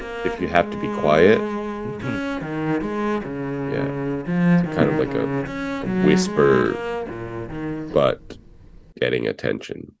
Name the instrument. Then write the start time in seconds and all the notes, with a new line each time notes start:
cello
0.00 A#3
0.38 G#3
2.01 C#4
2.41 D#3
2.81 G#3
3.23 C#3
4.27 F3
4.64 D#3
5.05 C#3
5.46 C#4
5.85 F#3
6.25 G#3
6.66 A#3
7.08 A#2
7.49 D#3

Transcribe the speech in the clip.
if you have to be quiet. うん、Yeah, it's a kind of like a a whisper, but getting attention.